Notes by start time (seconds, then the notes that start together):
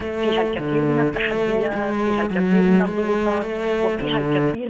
0.00 A3
0.58 D3
1.13 A3
1.74 G#3
2.30 F#3
2.86 G#3
3.41 A3
4.00 D3